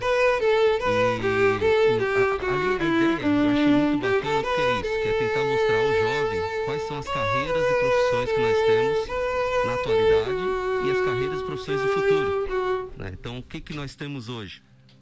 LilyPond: \new Staff \with { instrumentName = "violin" } { \time 4/4 \tempo 4 = 149 b'4 a'4 b'4 g'4 | a'4 g'4 fis'4 e'4 | d'2 g'8 a'8 b'4 | a'1~ |
a'4. cis''4 b'4.~ | b'8 a'2 b'4.~ | b'8 a'4 fis'2~ fis'8~ | fis'4 g'2 fis'4 | }